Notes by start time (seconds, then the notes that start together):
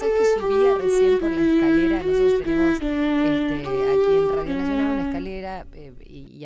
0.00 A4
0.39 G4
0.80 F#4
1.20 E4
2.00 F#4
2.45 E4
2.80 D4
3.64 G4
4.45 C#4